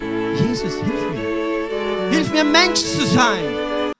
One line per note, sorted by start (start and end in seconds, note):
0.00 0.57 A2
0.00 0.54 C#4
0.00 0.55 E4
0.00 0.84 A4
0.57 1.70 A3
0.57 1.15 D4
0.57 0.85 F#4
0.87 1.15 G#4
0.87 1.15 B4
1.15 1.68 E4
1.15 2.28 A4
1.15 1.69 C#5
1.68 1.98 G#3
1.68 2.24 F#4
1.68 2.23 D5
1.98 2.26 F#3
2.23 2.82 G#3
2.23 3.38 E4
2.23 2.82 B4
2.23 2.80 E5
2.82 3.38 A3
2.82 3.67 A4
2.82 3.38 C#5
3.38 3.93 B3
3.38 3.93 D4
3.38 3.93 D5
3.68 3.93 G#4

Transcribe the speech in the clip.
Jesus, hilf mir. Hilf mir, Mensch zu sein,